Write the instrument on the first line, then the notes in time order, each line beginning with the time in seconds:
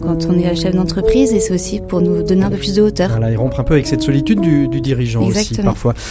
tuba
0.00 E3
1.00 A3
1.48 F#3
1.94 G#3
2.41 C#3
3.35 C#4
3.84 D#4
4.37 E4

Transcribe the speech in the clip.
quand on est chef d'entreprise et c'est aussi pour nous donner un peu plus de hauteur. Voilà, et rompre un peu avec cette solitude du, du dirigeant aussi parfois.